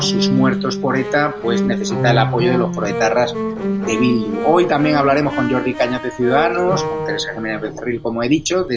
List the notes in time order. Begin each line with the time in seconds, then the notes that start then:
0.00 G3
0.95 G#3
1.43 G3
1.92 C3
2.38 F3
2.85 A#3
3.33 A3
3.59 G3
3.86 A3
4.32 A#3
4.77 C4
5.29 D4
5.73 D#4
6.21 A#3
6.70 D#3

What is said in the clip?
sus muertos por ETA, pues necesita el apoyo de los proetarras de Bildu. Hoy también hablaremos con Jordi Cañas de Ciudadanos, con Teresa Jiménez Becerril, como he dicho, de